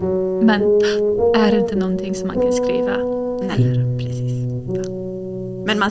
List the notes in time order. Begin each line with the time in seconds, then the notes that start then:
0.00 F#3
0.58 G#3
1.18 A#3
1.73 F#3
2.35 B3
3.56 B2
4.67 F#3